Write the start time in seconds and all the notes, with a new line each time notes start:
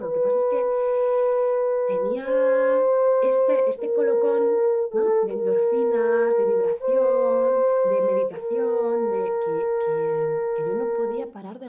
0.00 B4
2.24 C5
3.78 A#4
4.91 A4
5.29 A#4
6.80 C5
8.33 A#4